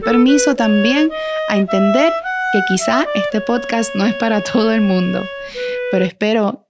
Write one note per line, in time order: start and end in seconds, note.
0.01 0.26 A4
0.26 0.54 B4
0.57 1.09 C#5
1.09 1.64 D#5
1.67 2.22 E5
2.22 2.78 F#5
2.79 3.04 E5
3.04 3.31 D5
3.31 5.53 C#5
5.54 6.10 B4